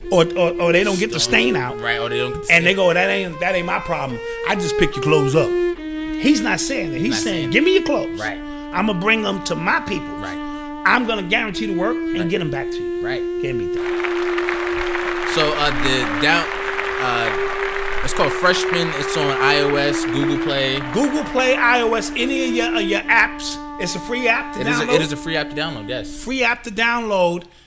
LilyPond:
\new Staff \with { instrumentName = "viola" } { \time 4/4 \tempo 4 = 73 f'4. fis'8 gis'4 ais'4 | c''4 ais'8 gis'8 g'8 f'8 dis'4 | e'2 d'2~ | d'2 e'4 f'4~ |
f'2. d'4 | g'2 fis'4 g'4 | e'4 d'2 e'4 | d'1 | }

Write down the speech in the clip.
Or, or, or they don't get the stain out, Right, or they don't get the and they go, "That ain't that ain't my problem. I just pick your clothes up." He's not saying that. He's not saying, saying "Give me your clothes. Right. I'm gonna bring them to my people. Right. I'm gonna guarantee the work and Right. get them back to you. Right. Can't beat that. So uh the down uh it's called Freshman. It's on iOS, Google Play. Google Play, iOS, any of your of your apps. It's a free app to It is, download. a, it is a free app to download, yes. free app to download.